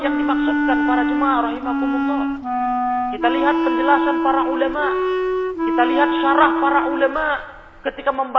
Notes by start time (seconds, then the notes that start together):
0.00 D4
1.60 C#4
2.40 B3
3.18 E4
4.77 F#4
5.54 E4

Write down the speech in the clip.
yang dimaksudkan para jemaah rahimakumullah. Kita lihat penjelasan para ulama kita lihat syarah para ulama ketika